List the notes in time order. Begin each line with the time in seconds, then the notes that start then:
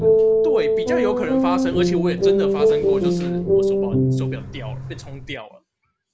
0.00 A3
0.86 B3
1.28 C4
1.73 F3
2.20 G3
2.58 A3
2.82 G3
3.00 F3
3.47 G3
3.92 C3